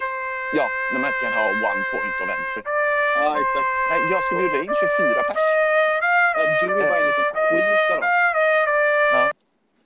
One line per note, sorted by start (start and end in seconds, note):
0.00 2.65 C5
2.65 3.32 D5
3.33 4.67 C5
4.67 5.34 D5
5.34 6.01 D#5
6.01 6.33 F5
6.33 6.67 D#5
6.67 7.34 D5
7.34 8.01 D#5
8.01 8.33 F5
8.33 8.66 D#5
8.66 9.32 D5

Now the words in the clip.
Ja, när man inte kan ha one point of entry. Ja, exakt. Jag ska bjuda in 24 pers. Ja, du är bara en liten skit av dem. Ja.